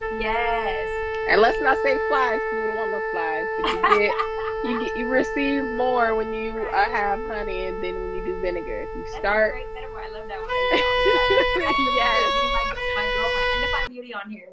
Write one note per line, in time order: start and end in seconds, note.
0.00 10.47 A4
10.48 11.60 B4
11.60 12.73 C#5
12.76 13.87 B4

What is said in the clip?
Yes. And let's not say flies because we don't want no flies, but you get you get you receive more when you right. uh, have honey and then when you do vinegar. If you That's start, great metaphor. I love that one. I use it all the time. yes. Me and my my girlfriend, Undefined Beauty on here.